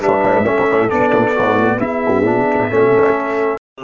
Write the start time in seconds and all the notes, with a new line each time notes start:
0.00 G3 D4 B4 E5
0.43 A3 C#4 A4
0.89 B3 D4 D5
1.34 F#4
1.78 E4 G#4 E5
2.25 D4
2.69 A3 C#4 A4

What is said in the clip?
só que a era do apocalipse estamos falando de outra realidade. um